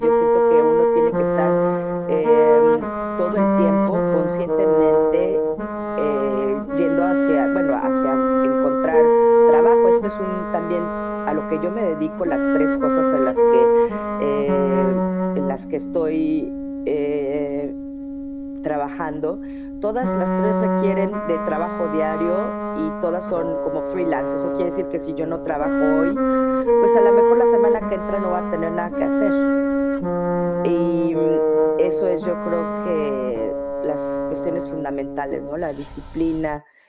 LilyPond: \new Staff \with { instrumentName = "bassoon" } { \time 4/4 \tempo 4 = 54 ais4 f4 ais8 gis8 g8 f8 | dis4 gis4 cis'4 c'4 | ais4 gis2 cis'8 c'8 | ais8 gis8 fis4 cis'2~ |
cis'2 fis4 gis4~ | gis4 cis2 cis'8 c'8 | ais4 gis4 cis'4 f4 | dis4 gis4 cis2 | }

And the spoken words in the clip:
yo siento que uno tiene que estar em, todo el tiempo conscientemente eh, yendo hacia, bueno, hacia encontrar trabajo. Esto es un también a lo que yo me dedico, las tres cosas en las que, eh, en las que estoy eh, trabajando, todas las tres requieren de trabajo diario y todas son como freelance. Eso quiere decir que si yo no trabajo hoy, pues a lo mejor la semana que entra no va a tener nada que hacer. Y eso es yo creo que las cuestiones fundamentales, ¿no? La disciplina